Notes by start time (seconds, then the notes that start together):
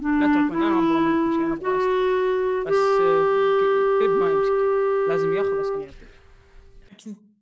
0.00 D4
0.51 E4
1.60 F#4
2.66 G4